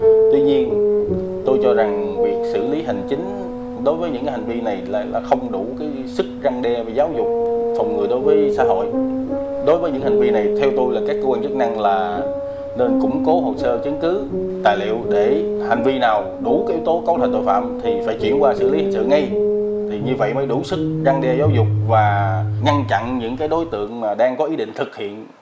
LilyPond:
\new Staff \with { instrumentName = "tuba" } { \time 4/4 \tempo 4 = 84 a4 gis8 fis8 gis4 ais4 | b1~ | b2 ais4. gis8 | ais8 c'8 cis'4 gis2~ |
gis4 cis'4 c'4 cis'4 | fis4 gis4 cis'4 ais4 | b4 ais8 gis8 g4 gis4 | cis4 dis4 gis,2 | }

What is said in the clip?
Tuy nhiên, tôi cho rằng việc xử lý hành chính đối với những cái hành vi này là, là không đủ cái sức răng đe và giáo dục phòng ngừa đối với xã hội. Đối với những hành vi này, theo tôi là các cơ quan chức năng là nên củng cố hồ sơ chứng cứ tài liệu để hành vi nào đủ cái yếu tố cấu thành tội phạm thì phải chuyển qua xử lý hình sự ngay thì như vậy mới đủ sức răng đe giáo dục và ngăn chặn những cái đối tượng mà đang có ý định thực hiện